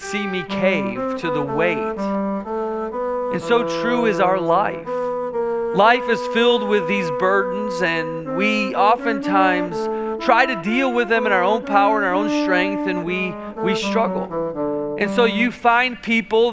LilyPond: \new Staff \with { instrumentName = "bassoon" } { \time 4/4 \tempo 4 = 124 g'4 g4 c'8 b8 a4 | g4 a4 b4 e4~ | e2 b4 ais4 | b1~ |
b4 c'4 b8 cis'8 d'4 | a4 e'4 f'4 b4 | cis'4 d'2 gis4 | a8 g8 fis8 e8 d4 g4 | }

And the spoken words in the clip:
see me cave to the weight and so true is our life. Life is filled with these burdens, and we oftentimes try to deal with them in our own power and our own strength, and we, we struggle. And so you find people